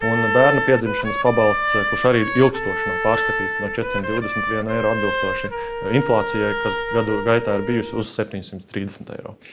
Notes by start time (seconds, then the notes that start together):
0.00 A4
0.85 B4
1.04 C#5
1.25 D5
2.09 C#5
2.52 A4
3.80 B4
4.02 C5
4.21 D5
4.67 C5
5.50 A#4